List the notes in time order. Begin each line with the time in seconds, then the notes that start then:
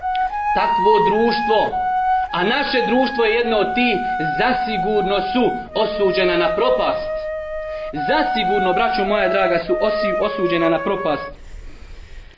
0.00 F#5
0.30 G#5
0.57 A#5
1.11 G#5
1.70 F#5
2.27 G#5
3.42 F#5
5.66 D#5
7.92 F#5
9.06 E5
9.65 D#5
10.21 C#5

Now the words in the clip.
Takvo društvo, a naše društvo je jedno od tih, zasigurno su osuđena na propast. Zasigurno, braćo moja draga, su osi, osuđena na propast.